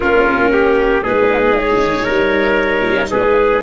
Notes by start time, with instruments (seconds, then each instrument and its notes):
0.00 tuba A#3, viola C#4, trumpet F4, clarinet A#4
0.52 trumpet G4
1.02 tuba G#3, viola D#4, trumpet G#4, clarinet B4
1.57 clarinet C#5
2.04 tuba G3, trumpet A#4
3.10 tuba G#3, trumpet G#4, clarinet B4